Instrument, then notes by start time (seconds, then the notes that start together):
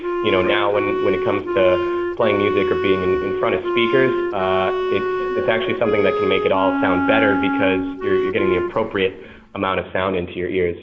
clarinet
0.00 F4
0.70 F#4
1.43 F4
2.17 F#4
3.61 F4
4.34 F#4
5.80 G#4
6.52 C#4
7.96 F#4
8.34 F4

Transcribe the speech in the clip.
you know now when when it comes to playing music or being in, in front of speakers, uh, it's it's actually something that can make it all sound better because you're you're getting the appropriate amount of sound into your ears.